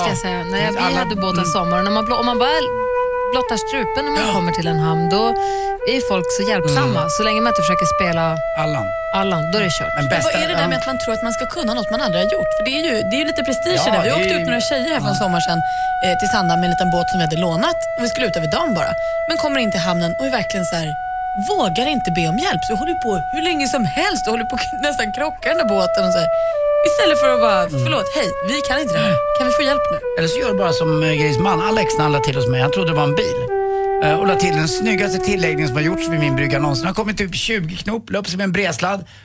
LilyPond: \new Staff \with { instrumentName = "flute" } { \time 4/4 \tempo 4 = 52 ais'4 d''4 b'4 a'4 | g'4 b'4 d''4 e''4~ | e''2 dis''4 e''4~ | e''4 fis''2 e''4~ |
e''2 fis''2~ | fis''2 e''4 d''4 | cis''4 d''4 b'4 a'4 | b'4 g'4 fis'4 e'4 | }